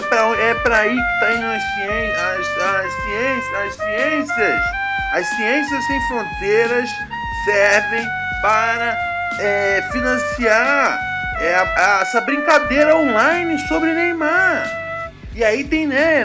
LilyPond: \new Staff \with { instrumentName = "trumpet" } { \time 4/4 \tempo 4 = 127 d''4. dis''8 f''4 g''4 | dis''4 d''4 c''2 | dis''4 f''4 g''4 gis''4 | ais''4 gis''2 ais''4 |
gis''4 fis''4 f''2 | fis''4 d''4 e''4 fis''4 | e''4 fis''4 d''4 e''4 | fis''2 e''2 | }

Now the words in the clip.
para é pra aí que tá indo as ciências, as, as ciências, as ciências. As ciências sem fronteiras servem para é, financiar é, a, a, essa brincadeira online sobre Neymar. E aí tem, né,